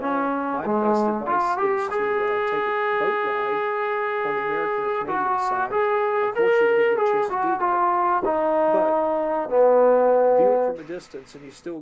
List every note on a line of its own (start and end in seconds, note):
0.00 0.63 C#4
0.65 1.26 G#3
1.26 1.57 F4
1.57 1.89 G4
1.90 5.06 G#4
5.07 5.70 F#4
5.70 6.34 G#4
6.35 6.96 A#4
6.96 7.28 G#4
7.29 7.60 F#4
7.60 8.23 F4
8.24 9.49 D#4
9.49 10.75 B3